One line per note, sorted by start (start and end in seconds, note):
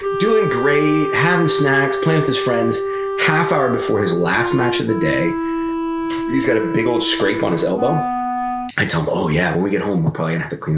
0.01 4.35 G4
4.35 4.83 F4
4.84 7.74 E4
7.74 8.71 B3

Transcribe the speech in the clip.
doing great, having snacks, playing with his friends. Half hour before his last match of the day, he's got a big old scrape on his elbow. I tell him, "Oh yeah, when we get home, we're probably gonna have to clean